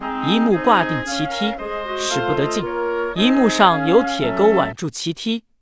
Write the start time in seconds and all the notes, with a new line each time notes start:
0.00 G#3 C4 D#4 G#4
0.50 C4 D#4 G#4 D#5
1.03 C#4 F5
1.29 A#4
1.57 G#3 G#4 C5 D#5
1.85 F#4
2.08 A3 F4 F5
2.35 D#5
2.60 A#3 A#4 C#5
3.13 C4 D#4 G#4 D#5
3.68 C#4 F5
4.20 F#3 A4 E5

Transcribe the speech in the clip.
一木挂定其梯，使不得进；一木上有铁钩挽住其梯，